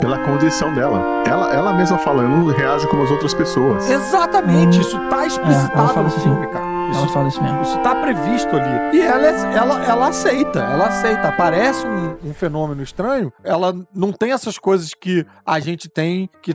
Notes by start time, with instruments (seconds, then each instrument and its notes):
0.00 bassoon C4, clarinet D#4, oboe C5, flute G#5
0.81 bassoon D4, clarinet F4, oboe A#4, flute F5
1.63 bassoon D#4, clarinet D#4, flute G5
2.04 clarinet F4, flute G#5
2.41 bassoon D#3, clarinet G4, oboe D#5, flute A#5
2.86 oboe C#5
3.23 bassoon F3, oboe C5, flute G#5
3.67 bassoon G3
4.07 bassoon G#3, clarinet F4
4.50 bassoon A#3
4.90 bassoon C4, flute G5
5.69 bassoon A3, clarinet E4
6.48 bassoon F3, clarinet F4, flute A5
7.30 bassoon C4, clarinet E4, flute G5
7.69 oboe A#4
8.12 bassoon D4, oboe A4, flute F5
8.53 clarinet D4
8.94 bassoon A3, clarinet C4, flute E5
9.34 bassoon G3
9.72 bassoon F3, flute D5
10.54 bassoon G3, clarinet B3, oboe G4
11.33 bassoon C3, clarinet E4, flute C5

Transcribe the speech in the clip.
Pela condição dela. Ela, ela mesma fala, eu não reajo como as outras pessoas. Exatamente, Hum. isso tá É, explicitado fala no filme, cara. Isso, Ela fala isso mesmo. isso tá previsto ali. E ela, é- ela, ela aceita, ela aceita. Aparece um, um fenômeno estranho, ela não tem essas coisas que a gente tem, que